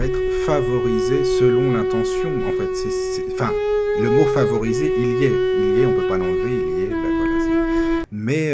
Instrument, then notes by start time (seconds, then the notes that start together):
viola
0.01 F#4
3.45 G#4
4.64 F#4
6.89 E4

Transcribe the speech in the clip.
être favorisé selon l'intention. En fait, c'est, enfin, le mot favorisé, il y est, il y est, on peut pas l'enlever, il y est, ben voilà. Mais